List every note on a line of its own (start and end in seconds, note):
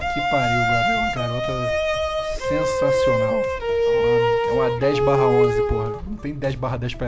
0.00 1.16 F5
1.16 2.36 D#5
2.39 3.59 C5
3.59 4.79 A#4
4.79 5.99 G#4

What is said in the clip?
que pariu, brother. É uma garota sensacional. É uma, é uma 10 barra 11, porra. Não tem 10 barra 10 pra